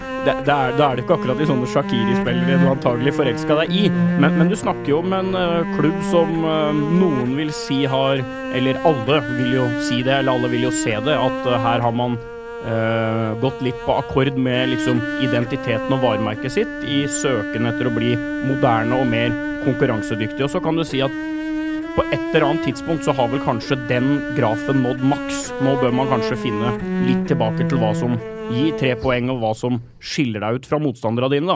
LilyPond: \new Staff \with { instrumentName = "cello" } { \time 4/4 \tempo 4 = 66 c'8 ais8 gis4 g8 f8 dis4 | f4 ais,4 g4 gis4 | ais4 c'4 d'4 dis'4 | c'4 ais2. |
dis'8 d'8 c'4 d'2~ | d'2. dis'4 | e'4 cis'4 d'4. cis'8 | b8 a8 gis8 fis8 e4 a4 | }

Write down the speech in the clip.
det, det er, da er det ikke akkurat i sånne Shakiri-spillere du antagelig forelska deg i. Men, men du snakker jo om en uh, klubb som uh, noen vil si har Eller alle vil jo si det, eller alle vil jo se det, at uh, her har man eh, gått litt på akkord med liksom identiteten og varemerket sitt i søken etter å bli moderne og mer konkurransedyktig. Og så kan du si at på et eller annet tidspunkt så har vel kanskje den grafen nådd maks. Nå bør man kanskje finne litt tilbake til hva som gir tre poeng, og hva som skiller deg ut fra motstanderne dine.